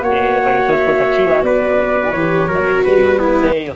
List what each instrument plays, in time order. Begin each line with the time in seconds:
0.00 tuba A#3, viola F#4, trumpet C#5, flute F#5
0.71 flute E5
1.42 tuba B3, trumpet B4, flute D5
2.11 tuba E3, viola G4, flute C#5
2.47 tuba F#3, viola F#4, trumpet A#4
2.84 tuba G3, trumpet B4, flute B4
3.18 trumpet B3, viola E4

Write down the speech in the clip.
Eh, regresó después a Chivas, si no me equivoco, estuvo también en Chivas USA, o